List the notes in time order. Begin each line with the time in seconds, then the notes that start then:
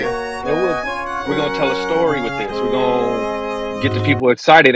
0.00 A#3 F#4 C#5 A#5
0.43 B3 D#5 G#5
0.82 C#4 F4 C#5
1.06 F#5
1.25 F#3 C#4 A#4
2.04 C#3 G#4 F5
2.47 G#3 C4 D#5
3.81 G#2 F#4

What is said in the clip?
here. It was we're gonna tell a story with this. We're gonna get the people excited.